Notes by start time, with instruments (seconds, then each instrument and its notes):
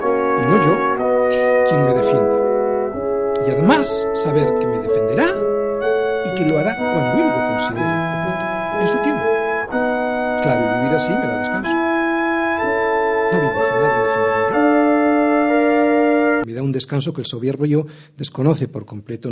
0.00 tuba A#3, trombone C#4, horn F#4, trumpet C#5
0.97 tuba B3, trombone B3, trumpet D#5
1.94 tuba G#3, horn E4, trumpet E5
2.42 horn F#4
2.92 tuba C#4, trombone E4, horn G#4
3.88 horn A4
4.39 tuba B3
4.84 tuba A3, horn C#5
5.34 tuba G#3
5.80 tuba A3, trumpet F#5
6.29 tuba F#3
6.76 tuba B3, trombone D#4, horn B4
7.73 tuba E3, trombone E4, trumpet G#5
8.23 tuba F#3
8.72 tuba G#3
9.20 tuba A3
9.70 tuba B3, trombone D#4, trumpet F#5
11.62 trombone E4, tuba E4, trumpet G#5
12.58 tuba C#4, horn A4, trumpet A5
13.54 tuba A3, trombone A4, horn C#5
14.52 tuba D4, horn D5, trumpet F5
15.48 trombone A#4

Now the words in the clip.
y no yo quien me defienda. Y además saber que me defenderá y que lo hará cuando Él lo considere oportuno, en su tiempo. Claro, y vivir así me da descanso. No vivo afanado en defenderme yo. Me da un descanso que el soberbio yo desconoce por completo.